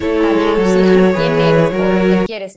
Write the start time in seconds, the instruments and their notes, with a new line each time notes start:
0.00 cello A3, viola E4, violin A4 C#5
0.30 cello G#3
0.57 cello F#3, viola F#4
1.13 cello E3, viola G#4, violin B4
1.71 cello F#3, viola F#4, violin A#4